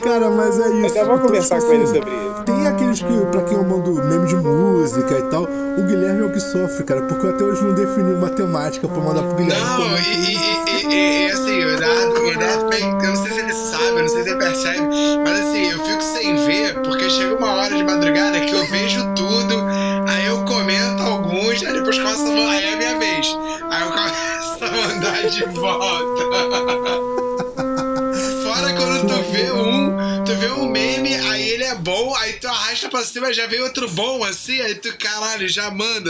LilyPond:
\new Staff \with { instrumentName = "bassoon" } { \time 4/4 \tempo 4 = 61 ais4 c'8 ais8 gis8 g8 f4 | c'8 ais8 c'8 cis'4. c'4~ | c'4 f4 f'8 e'8 d'8 c'8 | ais8 a8 g8 a8 ais8 c'8 d'4 |
dis'8 d'8 c'4 d'4 g4~ | g2 c'8 d'8 dis'4 | e'4 f'4 b2 | c'4 f4 g4 c4 | }